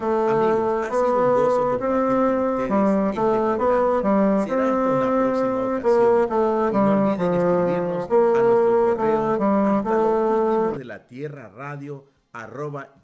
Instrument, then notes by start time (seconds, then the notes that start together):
bassoon
0.00 A3
0.89 B3
1.79 C4
2.69 G3
3.15 A3
3.57 B3
4.02 G3
4.47 C4
5.82 A#3
6.29 A3
6.72 G3
7.17 F3
8.09 A#3
8.96 A3
9.38 G3
9.83 A3